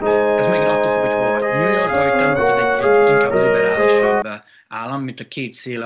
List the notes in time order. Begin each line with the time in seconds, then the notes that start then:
0.00 G#3 D#4 C5 G#5
1.41 G#4 D#5
1.88 C#4 C#5 F5
2.12 C4
2.35 A#3 F#4 F#5
2.81 G#3 G#4 F5
3.30 F#3 A#4 D#5
3.75 G#3 G#4 C5
4.01 F#4